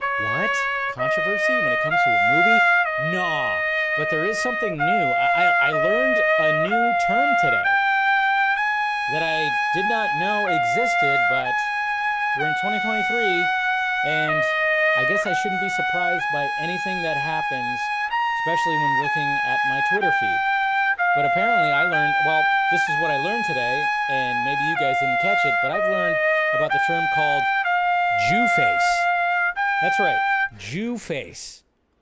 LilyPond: \new Staff \with { instrumentName = "trumpet" } { \time 4/4 \tempo 4 = 63 cis''4 dis''4 f''4 dis''4~ | dis''4 f''4 dis''4 f''4 | g''4 gis''2 f''4 | gis''4 fis''2 dis''4 |
fis''4 gis''2 ais''4 | gis''4 g''4 f''4 g''4 | gis''2 f''4 dis''4 | g''4 f''2 g''4 | }